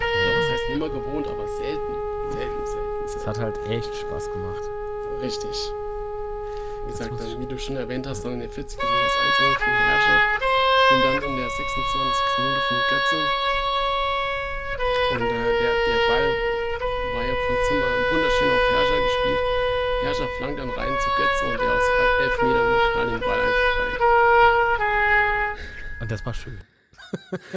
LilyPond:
\new Staff \with { instrumentName = "oboe" } { \time 4/4 \tempo 4 = 75 ais'4 gis'2.~ | gis'1~ | gis'2. cis''4 | gis'4 c''4 cis''2~ |
cis''2~ cis''8 b'8 ais'4~ | ais'4 b'2.~ | b'2 cis''4 b'4 | ais'4 b'4 ais'4 gis'4 | }